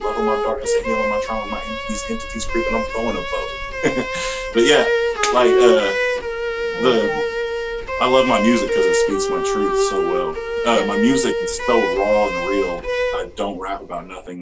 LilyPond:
\new Staff \with { instrumentName = "viola" } { \time 4/4 \tempo 4 = 145 gis'4. ais'8 c''4 cis''4~ | cis''2 c''4 cis''4~ | cis''4 c''2 ais'4~ | ais'8 gis'8 fis'4 b'4 ais'4~ |
ais'2. c''4~ | c''4 ais'4 g'2~ | g'4 ais'2. | b'4 c''2 b'4 | }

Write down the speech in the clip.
Loving my darkness and healing my trauma. My these entities creeping, I'm throwing a bow. but yeah, like uh, the. I love my music because it speaks my truth so well. Uh. My music is so raw and real. I don't rap about nothing.